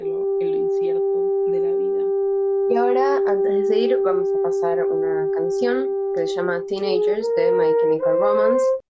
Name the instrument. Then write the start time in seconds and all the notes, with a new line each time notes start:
horn
0.00 G4
6.80 G#4
7.20 A#4
7.99 C5